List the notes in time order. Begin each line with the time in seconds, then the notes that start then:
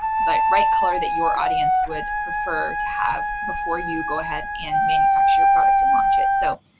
0.00 A5
0.91 G#5
1.39 F#5
1.88 G#5
4.67 G5